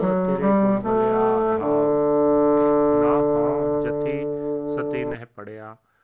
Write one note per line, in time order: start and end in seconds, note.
0.00 0.39 F#3
0.40 0.80 G3
0.83 1.59 A3
1.59 5.15 D3